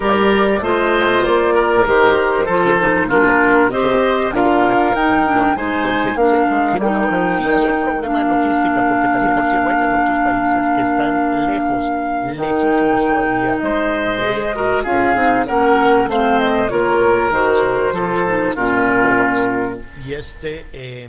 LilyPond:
<<
  \new Staff \with { instrumentName = "flute" } { \time 4/4 \tempo 4 = 97 d''4 dis''4 d''4 c''4~ | c''4 ais'4 dis''4 f''4 | g''4 gis''4 f''4 g''4~ | g''4 f''2.~ |
f''1 | g''2 dis''2 | f''4 fis''4 f''8 dis''8 cis''4 | c''2 ais'2 | }
  \new Staff \with { instrumentName = "oboe" } { \time 4/4 ais'4 c''4. ais'4. | a'4 f'4 c''4 ais'4~ | ais'4 c''4 ais'2~ | ais'1~ |
ais'1~ | ais'2 c''4. ais'8 | gis'4 ais'4 c''4 ais'4~ | ais'4 a'4 f'2 | }
  \new Staff \with { instrumentName = "clarinet" } { \time 4/4 g'4 f'2 g'4 | f'8 dis'8 d'4 g'4 f'4 | dis'8 d'8 dis'4 d'4 dis'4~ | dis'4 d'2.~ |
d'1 | dis'2. gis'8 fis'8 | f'8 dis'8 cis'4 c'4 f'4 | fis'4 f'8 dis'8 cis'2 | }
  \new Staff \with { instrumentName = "bassoon" } { \time 4/4 g4 a4 ais4 dis4 | f4 ais4 c'4 d'4 | dis'4 gis4 ais8 gis8 g8 f8 | dis4 ais2.~ |
ais1 | dis2 gis2 | cis'8 c'8 ais4 a4 ais4 | dis4 f4 ais,2 | }
>>